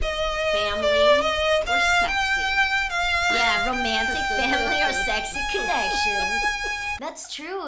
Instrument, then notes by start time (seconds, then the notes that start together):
violin
0.02 D#5
0.81 D5
1.21 D#5
1.66 F5
2.07 G5
2.89 F5
3.72 G5
5.33 G#5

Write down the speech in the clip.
family, or sexy. Yeah, romantic family or sexy connections. That's true.